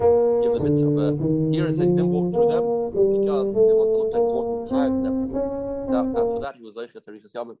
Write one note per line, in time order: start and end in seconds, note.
0.00 0.59 A#3
0.59 1.18 D3
1.20 1.77 D#3
1.77 2.33 F3
2.33 2.91 A#3
2.95 3.53 G3
3.54 4.12 A3
4.12 4.70 A#3
4.70 5.28 C4
5.33 5.87 C#4
5.87 6.13 C4
6.13 6.43 A#3